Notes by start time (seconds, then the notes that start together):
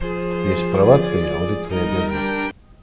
0.00 F3 F4 G#4 C5
0.82 D5
1.69 G3 D#4 A#4 D#5
2.09 D4 G5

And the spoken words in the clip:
есть права твои, а вот это твои обязанности.